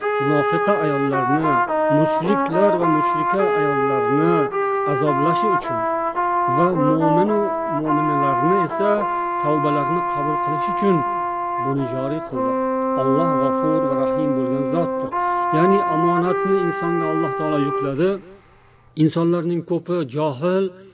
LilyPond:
\new Staff \with { instrumentName = "trombone" } { \time 4/4 \tempo 4 = 107 gis'2 fis'8 f'8 dis'4 | cis'8 dis'8 f'4 gis'2 | g'4 f'4 e'4 f'4 | c'8 d'8 e'4 f'4. e'8 |
f'1~ | f'4 e'4 c'2~ | c'2. f'4~ | f'4 g'2. | }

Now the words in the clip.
munofiqa ayollarni mushriklar va mushrika ayollarni azoblashi uchun va mo'minu mo'minalarni esa tavbalarni qabul qilish uchun buni joriy qildi. Alloh g'afur va rahim bo'lgan zotdir. Ya'ni omonatni insonga alloh taolo yukladi. Insonlarning ko'pi johil